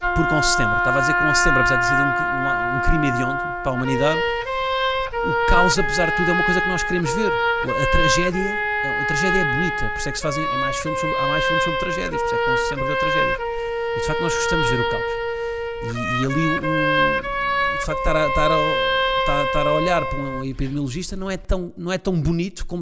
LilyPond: \new Staff \with { instrumentName = "oboe" } { \time 4/4 \tempo 4 = 94 f'1~ | f'2 ais'4 c''4 | ais'4 gis'2 ais'4 | c''4 gis'2. |
cis''4 c''2 ais'4 | c''4 ais'2.~ | ais'4 dis''8 cis''8 c''4 cis''4 | c''1 | }